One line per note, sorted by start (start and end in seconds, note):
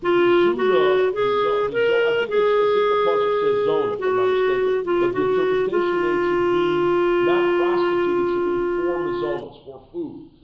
0.03 0.55 F4
0.55 1.12 F#4
1.12 1.69 G#4
1.71 2.28 A#4
2.28 3.98 G#4
3.98 4.84 F#4
4.84 5.12 F4
5.12 5.69 F#4
5.69 9.41 F4